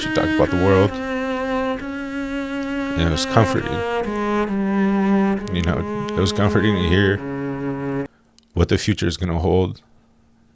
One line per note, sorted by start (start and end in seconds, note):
0.00 0.45 D#4
0.46 0.88 C#4
0.88 1.78 C4
1.80 3.12 C#4
3.12 3.57 C4
3.59 4.04 A#3
4.04 4.48 G#3
4.48 5.37 G3
5.38 7.16 G#3
7.16 8.06 C#3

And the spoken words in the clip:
She'd talk about the world. And it was comforting. You know, it was comforting to hear what the future is going to hold,